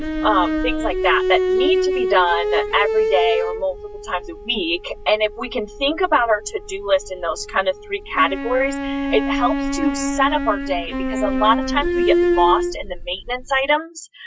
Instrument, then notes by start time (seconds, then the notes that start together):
viola
0.00 D#4
0.90 F#4
2.26 G#4
2.71 A4
3.62 G#4
8.14 C#4
10.90 C4
11.81 F4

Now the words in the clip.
um, things like that that need to be done every day or multiple times a week. And if we can think about our to do list in those kind of three categories, it helps to set up our day because a lot of times we get lost in the maintenance items